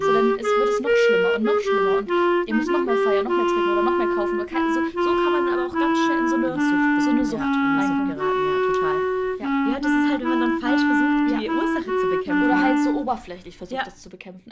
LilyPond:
\new Staff \with { instrumentName = "clarinet" } { \time 4/4 \tempo 4 = 147 g'4 gis'4 ais'4. gis'8 | g'4 f'4 dis'8 f'8 g'4 | f'2. e'4 | f'2 e'2 |
d'2 cis'2 | fis'2. cis'4 | d'4 e'4 d'2 | e'4 fis'4 d'2 | }